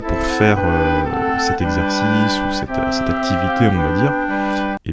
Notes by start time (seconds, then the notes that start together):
0.00 C4 E4 A4 E5
0.29 F#5
0.53 B3 D4 B4 G5
1.04 A3 C4 A4 F#5
1.59 G3 D4 B4 G5
2.65 C3 C4 G4 E5
3.19 C4
3.45 F5
3.73 B3 D4 G5
4.27 G3 B4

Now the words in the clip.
pour faire euh, cet exercice ou cette, activité, on va dire, eh